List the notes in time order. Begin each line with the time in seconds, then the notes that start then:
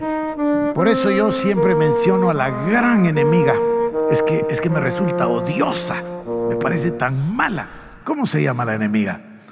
0.00 D#4
0.36 D4
0.75 C4
1.54 A#3
2.34 G#3
3.13 A#3
3.91 D#3
4.67 F3
6.23 A#2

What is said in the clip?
Por eso yo siempre menciono a la gran enemiga. Es que, es que me resulta odiosa, me parece tan mala. ¿Cómo se llama la enemiga?